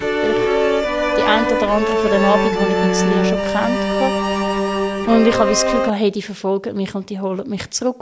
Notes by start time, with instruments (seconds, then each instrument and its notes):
0.00 cello D4, viola F#4, violin A4 D5
0.45 cello C#4
0.83 cello B3, viola D4, violin B4
1.68 cello A3, viola A4, violin C#5 A5
2.15 cello G3
2.51 cello F#3, violin D5
3.35 cello G3, viola G4, violin A#5
5.07 cello C4, violin C5 D#5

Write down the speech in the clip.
weil ich die ein oder andere von dem Abend habe ich ein bisschen ja schon gekannt und ich habe das Gefühl hey, die verfolgen mich und die holen mich zurück.